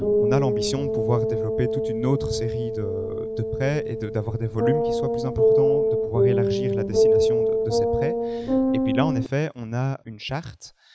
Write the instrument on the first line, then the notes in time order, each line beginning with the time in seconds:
tuba
0.00 G#3
0.74 A3
4.58 A#3
5.35 A3
6.14 G3
6.92 A3
7.69 A#3
8.47 C4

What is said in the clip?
on a l'ambition de pouvoir développer toute une autre série de, prêts et d'avoir des volumes qui soient plus importants, de pouvoir élargir la destination de, de ces prêts. Et puis là, en effet, on a une charte